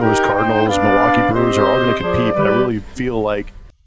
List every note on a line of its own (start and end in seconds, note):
0.00 0.64 D#4
0.00 0.34 G4
0.00 0.33 A#4
0.00 0.68 G5
0.34 0.67 D#4
0.34 0.70 C5
0.64 1.31 B3
0.64 1.33 D4
0.64 1.33 D5
0.64 1.33 F5
1.33 2.01 C4
1.33 1.99 G4
1.33 2.33 C5
1.33 2.00 D#5
1.99 2.33 F3
1.99 2.33 G#4
1.99 2.70 D5
2.33 2.67 G3
2.33 2.70 G4
2.33 2.68 B4